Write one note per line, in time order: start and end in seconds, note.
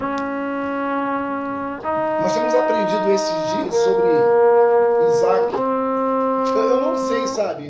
0.00 1.83 C#4
1.83 3.67 D#4
3.68 5.53 A#3
5.55 7.38 C4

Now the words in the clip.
Nós temos aprendido esses dias sobre Isaac. Eu, eu, não sei, sabe,